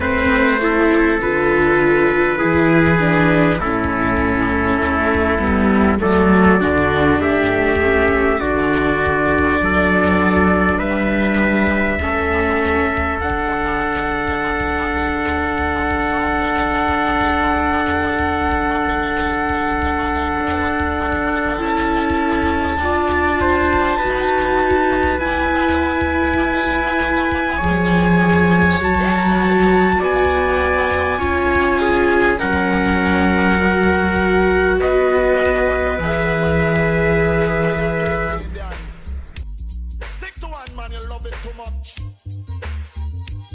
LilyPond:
<<
  \new Staff \with { instrumentName = "trumpet" } { \time 4/4 \tempo 4 = 50 c''4 b'2 a'4~ | a'4 d''4 e''4 d''4~ | d''4 e''2 fis''4~ | fis''1~ |
fis''2 a''2~ | a''4 gis''2. | a''4 gis''2 fis''4~ | fis''4 dis''4 e''2 | }
  \new Staff \with { instrumentName = "trumpet" } { \time 4/4 b'8 a'4. gis'4 e'4~ | e'4 a'8 fis'8 g'4 fis'4 | a'4 b'4 a'2~ | a'1~ |
a'2. d''8 c''8 | b'2. cis''4~ | cis''4 d''4 cis''8 gis'8 ais'4~ | ais'4 b'2. | }
  \new Staff \with { instrumentName = "viola" } { \time 4/4 c'8 e'8 f'4 e'8 d'8 cis'4~ | cis'8 b8 a8 d'4 cis'8 d'4~ | d'2 cis'4 d'4~ | d'1~ |
d'2 e'4 f'4 | fis'4 e'2 gis'4 | fis'2 f'4 cis'4 | fis'2 gis'2 | }
  \new Staff \with { instrumentName = "cello" } { \time 4/4 a4 d4 e4 a,4 | a8 g8 fis8 d8 a4 d4 | fis4 g4 a4 d4~ | d1~ |
d4 d'4 cis'4 d'4 | dis'4 e'2 f4 | fis4 b4 cis'4 fis4~ | fis4 b4 e2 | }
>>